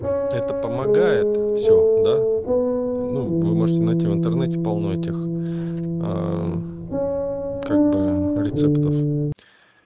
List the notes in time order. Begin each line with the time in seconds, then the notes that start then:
0.01 C#4
0.81 G#3
1.62 A3
2.46 B3
3.25 E3
6.90 C#4
7.68 D4
8.53 D3